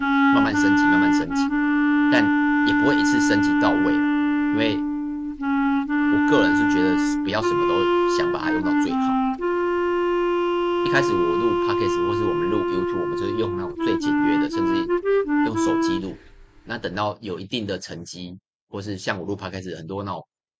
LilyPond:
\new Staff \with { instrumentName = "clarinet" } { \time 4/4 \tempo 4 = 120 cis'4 d'4. cis'8 d'4~ | d'1~ | d'2~ d'8. cis'4 d'16~ | d'2~ d'8. f'4~ f'16~ |
f'8. dis'8 d'8 c'4 f'4~ f'16~ | f'1~ | f'2.~ f'8 e'8 | d'4 e'8. f'16 g'8 d'8 e'4 | }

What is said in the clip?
慢慢升级，慢慢升级，但也不会一次升级到位了，因为我个人是觉得不要什么都想把它用到最好。一开始我录 Podcast 或是我们录 YouTube，我们就是用那种最简约的，甚至 用手机录。那等到有一定的成绩，或是像我录 Podcast 很多那种